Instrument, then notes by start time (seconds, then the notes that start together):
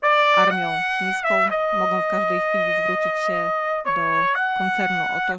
trumpet
0.02 D5
0.50 F#5
1.24 E5
1.50 D#5
3.85 C#5
4.34 F#5